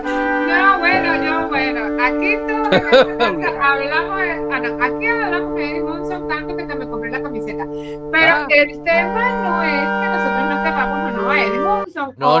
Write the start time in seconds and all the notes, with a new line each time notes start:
0.00 B3 D4 G4 G5
0.73 C#4 E4 A4
1.48 D4 F#5
2.97 D3
8.91 G3 A#4 G5
11.13 G4 D5